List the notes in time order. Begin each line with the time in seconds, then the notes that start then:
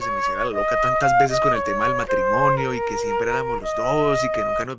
0.00 C#5
0.52 D#5
1.02 F5
1.29 D#5
1.54 C#5
2.08 C5
2.57 A#4
3.61 D#5